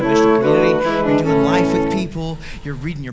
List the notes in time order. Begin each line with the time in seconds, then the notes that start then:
0.00 A3 E4 C#5
0.41 D3 F#4 B4
0.82 E3 G#3 E4
1.03 D4
1.23 A2 E3 C#4 A4